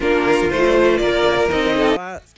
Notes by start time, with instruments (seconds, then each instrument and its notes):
0.00 cello A#3, viola D4, violin F4 A#4
0.50 cello A3, viola F4, violin C5
0.97 cello A#3, violin A#4 D5
1.50 cello C4, viola D#4, violin D#5
1.76 violin A4